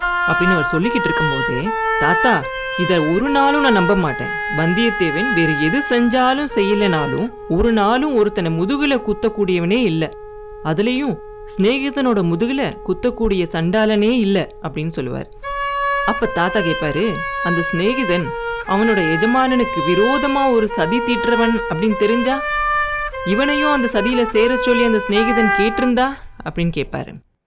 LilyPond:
\new Staff \with { instrumentName = "oboe" } { \time 4/4 \tempo 4 = 74 f'4 ais'4 a'4 c''4 | ais'4 gis'2. | ais'4 gis'2.~ | gis'1~ |
gis'2. cis''4 | c''4 cis''4 c''8 ais'8 gis'4 | c''4. ais'4. c''8 d''8~ | d''8 c''4 b'16 a'16 b'4 g'4 | }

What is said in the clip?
அப்படின்னு அவர் சொல்லிக்கிட்டு இருக்கும்போதே தாத்தா இதை ஒரு நாளும் நான் நம்ப மாட்டேன். வந்தியத்தேவன் வேறு எது செஞ்சாலும் செய்யலைனாலும் ஒரு நாளும் ஒருத்தனை முதுகில் குத்தக்கூடியவனே இல்லை. அதுலேயும் சிநேகிதனோட முதுகில் குத்தக்கூடிய சண்டாளனே இல்லை அப்படின்னு சொல்லுவார். அப்போ தாத்தா கேட்பாரு அந்த சிநேகிதன் அவனோட எஜமானனுக்கு விரோதமாக ஒரு சதி தீட்டுறவன் அப்படின்னு தெரிஞ்சா? இவனையும் அந்த சதியில் சேர சொல்லி அந்த சிநேகிதன் கேட்டிருந்தா? அப்படின்னு கேட்பாரு